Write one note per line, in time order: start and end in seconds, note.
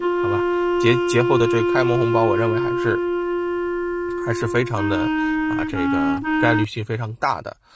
0.00 4.74 F4
4.74 5.69 D#4
5.71 6.19 C#4
6.21 6.65 D#4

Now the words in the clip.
好吧？节节后的这个开门红包，我认为还是还是非常的啊，这个概率性非常大的。